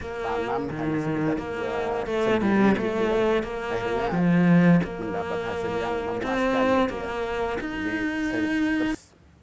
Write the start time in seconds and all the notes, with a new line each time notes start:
0.00 A#3
0.70 D#3
1.38 A#3
2.06 A3
2.41 G3
2.77 A3
3.43 A#3
4.11 F3
4.83 A#3
6.22 C4
6.89 A#3
7.60 D#4